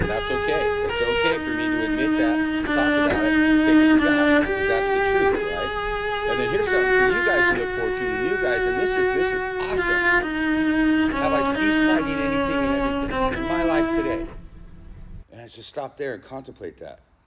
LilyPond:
\new Staff \with { instrumentName = "cello" } { \time 4/4 \tempo 4 = 135 gis'2 ais'4 dis'4~ | dis'2 d'4 dis'4~ | dis'4 d'4 g'2 | gis'2. fis'4 |
f'4 fis'2.~ | fis'2 f'4 dis'4~ | dis'4 cis'4 dis'4 cis'4~ | cis'4. c'8 e'2 | }